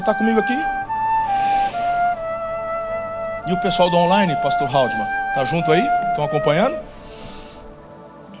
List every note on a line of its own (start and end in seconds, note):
0.00 0.86 G5
0.87 1.27 A5
1.27 1.69 G5
1.72 2.14 F5
2.14 3.41 E5
3.41 3.84 F5
3.85 4.26 A5
4.26 4.69 F5
4.71 5.57 G5
5.57 6.20 F5
6.20 6.84 D#5